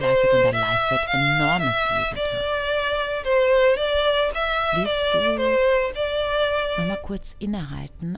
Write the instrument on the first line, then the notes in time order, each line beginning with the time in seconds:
violin
0.00 C5
0.52 E5
1.06 F5
1.59 E5
2.15 D5
3.23 C5
3.76 D5
4.34 E5
4.85 D5
5.37 C5
5.95 D5